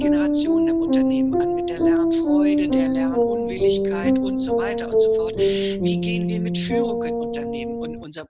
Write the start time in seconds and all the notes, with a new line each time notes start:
0.00 D4
0.44 E4
0.87 C4
1.32 F4
1.80 E4
2.23 D4
2.69 C4
3.13 A#3
3.59 G3
4.03 C4
4.47 A#3
4.91 A3
5.36 G3
5.80 F3
6.69 A#3